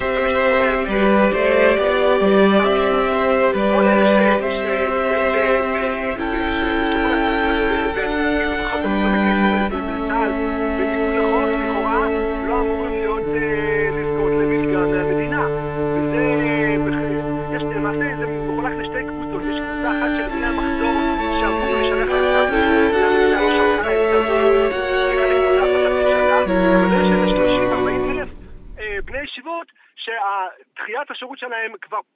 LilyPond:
<<
  \new Staff \with { instrumentName = "violin" } { \time 4/4 \tempo 4 = 68 e''4 d''2 e''4 | d''4 e''2 g''4~ | g''4 fis''4 g''4 e''4~ | e''2. fis''4~ |
fis''1~ | fis''2~ fis''8 g''8 a''4~ | a''4 g''4 fis''4 e''4 | fis''8 e''8 d''4 cis''8 b'4. | }
  \new Staff \with { instrumentName = "violin" } { \time 4/4 c''4 b'8 c''8 d''4. c''8 | b'4 c''2 a'4~ | a'2 b'4 a'4~ | a'1~ |
a'1~ | a'1 | cis''4 d''8 a'4 b'8 cis''4~ | cis''4. b'8 ais'4 fis'4 | }
  \new Staff \with { instrumentName = "viola" } { \time 4/4 g'1~ | g'2. e'4~ | e'4 d'2 cis'4~ | cis'2. d'4~ |
d'1~ | d'2. e'4~ | e'8 fis'4 e'8 fis'8 gis'8 a'8 g'8 | fis'2 e'8 d'4. | }
  \new Staff \with { instrumentName = "cello" } { \time 4/4 c'4 g8 a8 b8 g8 c'4 | g4 c'2 cis'4~ | cis'4 d'4 g4 a4~ | a2. d4~ |
d1~ | d2 d'4 cis'4 | a4 b8 cis'8 d'4 a4 | ais4 b4 fis4 b,4 | }
>>